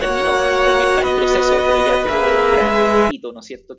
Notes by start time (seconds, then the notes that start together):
0.00 A#3 F#4 C#5 F#5
1.02 B3 B4 D#5
2.08 A#3 G#4 E5
2.60 G#3